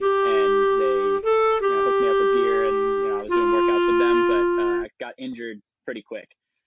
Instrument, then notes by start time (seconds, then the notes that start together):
clarinet
0.00 G4
1.23 A4
1.60 G4
3.28 F4